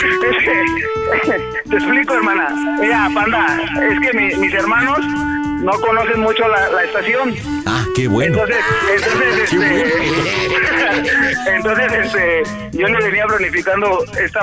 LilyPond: \new Staff \with { instrumentName = "clarinet" } { \time 4/4 \tempo 4 = 146 fis'4 e'4 a'2 | d'4 e'4 d'2 | e'4 d'4 cis'8 d'8 e'8 cis'8 | d'2 a'2~ |
a'2 d'8 e'8 fis'8 d'8 | b'4 a'8 g'8 fis'4 d'4 | e'4 fis'4 e'8 d'8 cis'8 b8 | a2 gis4 e4 | }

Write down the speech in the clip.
Te explico, hermana. Mira, panda, es que mi- mis hermanos no conocen mucho la, la estación. Ah, qué bueno. Entonces, entonces, Qué este, entonces, este, yo le venía planificando esta